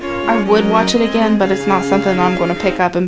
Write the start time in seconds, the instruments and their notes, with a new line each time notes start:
0.00 cello A#3, viola C#4, violin F4 C#5
0.22 cello G#3
0.45 cello F#3, violin A#4 D#5
0.93 cello G#3, viola C4, violin G#4
1.40 cello C#3, viola C#4, violin F5
2.07 viola D#4
2.32 cello C#4, viola F4
2.56 cello C4, viola D#4